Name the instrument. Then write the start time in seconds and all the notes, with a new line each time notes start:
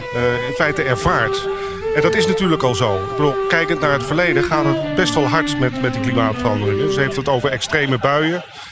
viola
0.00 B4
0.63 G4
1.81 A4
2.41 G4
4.19 F4
4.51 E4
4.82 D4
5.71 C4
6.31 B3
6.61 G3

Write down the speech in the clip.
in feite ervaart. En dat is natuurlijk al zo. Ik bedoel, kijkend naar het verleden gaat het best wel hard met, met die klimaatveranderingen. Ze heeft het over extreme buien.